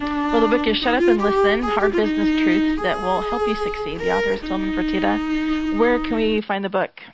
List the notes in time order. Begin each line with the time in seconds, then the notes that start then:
0.00 D4
0.82 D#4
0.98 F4
1.19 G4
1.62 G#4
1.80 G4
1.93 F4
2.02 D#4
2.77 G#4
3.99 A#4
4.42 D#4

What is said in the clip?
Well, the book is Shut Up and Listen Hard Business Truths That Will Help You Succeed. The author is Tillman Fertitta. Where can we find the book